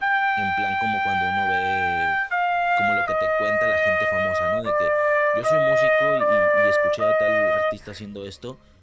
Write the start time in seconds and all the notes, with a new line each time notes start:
0.00 G5
2.30 F5
3.07 D#5
4.64 D5
5.43 D#5
6.19 D5
6.98 D#5